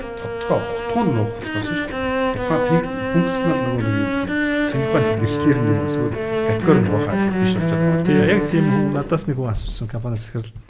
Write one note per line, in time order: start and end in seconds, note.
0.00 1.42 A#3
1.44 1.64 D#4
1.64 1.88 D4
1.91 2.37 C4
2.37 2.84 B3
2.84 3.78 C4
3.80 4.27 C#4
4.27 4.72 D4
4.72 5.17 A3
5.17 6.12 D3
6.14 6.61 A3
6.62 6.85 F#3
6.87 7.09 D3
7.09 7.31 G3
7.31 7.55 F#3
7.58 8.05 E3
8.05 8.27 F#3
8.27 8.50 D3
8.53 9.01 G3